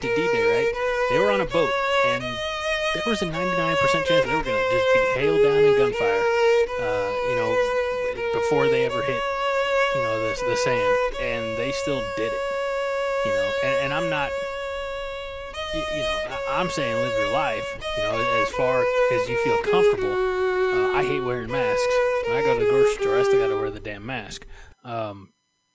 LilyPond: \new Staff \with { instrumentName = "violin" } { \time 4/4 \tempo 4 = 81 ais'4 b'4 cis''4 dis''4~ | dis''8 cis''4 c''16 ais'16 c''4 gis'4 | ais'4 b'2 ais'4 | cis''2 b'4 cis''4~ |
cis''1~ | cis''4 dis''4 cis''2 | dis''8 cis''8 b'4 ais'8 gis'8 fis'4~ | fis'4 b'4 ais'8 gis'8 g'4 | }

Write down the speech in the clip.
to D Day, right? They were on a boat, and there was a 99% chance they were going to just be hailed down in gunfire, uh, you know, before they ever hit, you know, the, the sand. And they still did it, you know, and, and I'm not, you know, I'm saying live your life, you know, as far as you feel comfortable. Uh, I hate wearing masks. I go to the grocery store, I still got to wear the damn mask. Um,